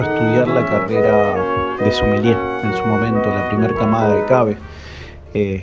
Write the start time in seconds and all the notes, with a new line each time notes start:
0.00 D#3 D#4 A4 F#5
0.43 E3 C#4 G#4 E5
0.69 F#3 A#4
0.88 G#3 B3 B4
0.94 D#5
1.32 A#3 C#4 F#4 C#5
1.77 B3 D#5
2.22 A#3 C#4 F#5
2.63 F#3 F#4 A#4
3.09 B3 B4 D#5
3.55 F#3 A#4 C#5
3.76 E4
3.98 G#3 D#4 G#4 B4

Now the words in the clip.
a estudiar la carrera de sommelier. En su momento, la primera camada de CABE eh,